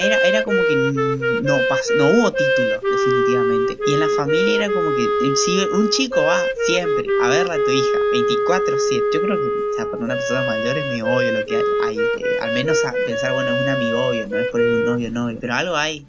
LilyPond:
\new Staff \with { instrumentName = "clarinet" } { \time 4/4 \tempo 4 = 128 c''4 ais'4 a'8 ais'8 c''4 | ais'4 c''4 g'2 | gis'4 ais'4 gis'2~ | gis'4 c''4 ais'8 gis'8 g'4 |
gis'1~ | gis'4. cis''2 c''8~ | c''8 gis'4 ais'8 b'8 cis''8 ais'8 b'8 | cis''2~ cis''8 b'8 ais'4 | }